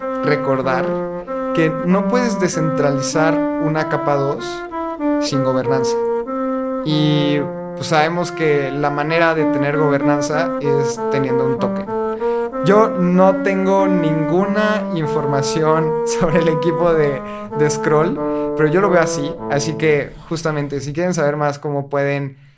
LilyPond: \new Staff \with { instrumentName = "bassoon" } { \time 4/4 \tempo 4 = 96 c'4 f4 c'4 g4 | c'4 d'4 e'4 f'8 e'8 | d'8 c'8 ais4 c'4 f4~ | f4 f'4. e'8 d'8 cis'8 |
d'8 c'8 ais8 a8 ais8 g8 a8 ais8 | c'4 cis'4 d'4 g4 | a4 ais4 b4 gis4 | a4 d4 e4 a,4 | }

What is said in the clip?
recordar que no puedes descentralizar una capa 2 sin gobernanza. Y pues sabemos que la manera de tener gobernanza es teniendo un token. Yo no tengo ninguna información sobre el equipo de, de Scroll, pero yo lo veo así. Así que justamente si quieren saber más cómo pueden